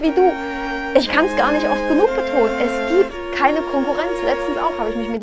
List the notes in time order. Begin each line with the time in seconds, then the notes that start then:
0.00 A#3 C#4 A#4 G5
1.03 G#3 D#4 C5 G#5
2.06 A3 C4 F5
3.08 A#3 F4 A#4 C#5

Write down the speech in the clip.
wie du. Ich kann es gar nicht oft genug betonen. Es gibt keine Konkurrenz. Letztens auch habe ich mich mit